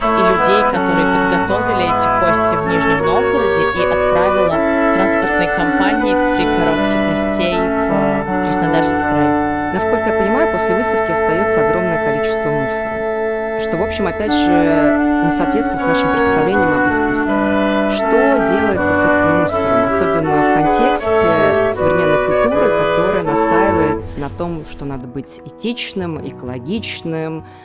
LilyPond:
<<
  \new Staff \with { instrumentName = "flute" } { \time 4/4 \tempo 4 = 80 cis''8 b'8 a'4 b'4 cis''4~ | cis''4 d''4 e''4 fis''4~ | fis''4 e''2 fis''4~ | fis''4 e''2.~ |
e''2. fis''8 e''8 | fis''2. e''4~ | e''4 d''4 e''4 fis''4 | e''4 d''2 cis''4 | }
  \new Staff \with { instrumentName = "oboe" } { \time 4/4 e'4 fis'4. e'4 a'8 | cis''4. b'8 a'2 | b'2 a'2~ | a'1~ |
a'1~ | a'4 cis''4 fis'4 b'4 | a'8 g'8 fis'4 e'4 a'8 b'8 | cis''4 b'8. cis''16 b'4 a'4 | }
  \new Staff \with { instrumentName = "clarinet" } { \time 4/4 a8 b8 cis'4 b4 a8 cis'8 | fis'8 g'8 fis'4 e'4 d'4~ | d'2 cis'4 d'4~ | d'4 cis'2.~ |
cis'2. d'4~ | d'4 cis'4 d'2 | cis'4 d'4 a'8 g'8 fis'8 gis'8 | a'8 g'8 fis'4 gis'4 e'4 | }
  \new Staff \with { instrumentName = "bassoon" } { \time 4/4 a8 gis8 fis4 gis4 a4 | ais4 b4 cis'4 d'8 cis'8 | b8 a8 g4 a8 g8 fis8 e8 | d4 a2.~ |
a2. d'4~ | d'8 cis'8 b8 ais8 b8 a8 g4 | a4 b4 cis'4 d'4 | a4 b4 e4 a4 | }
>>